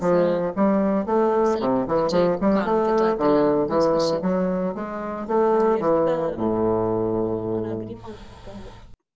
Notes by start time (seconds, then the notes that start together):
0.00 F3
0.56 G3
1.05 A3
1.60 C3
1.87 E3
2.11 F3
2.41 G3
2.64 A3
3.17 D3
3.68 E3
4.22 F#3
4.74 G#3
5.27 A3
5.79 E3
6.36 A2